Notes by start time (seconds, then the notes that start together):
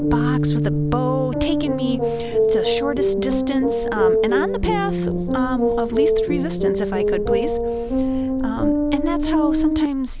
0.00 D3
1.32 D4
1.66 C4
1.98 A#3
2.32 A3
2.63 A#3
2.96 G3
3.28 C4
3.62 A#3
3.97 A3
4.28 G3
4.62 F3
5.27 C4
5.58 A#3
5.93 A3
6.27 F3
6.59 G3
6.92 G#3
7.25 A#3
7.89 C4
8.58 D4
9.23 D#4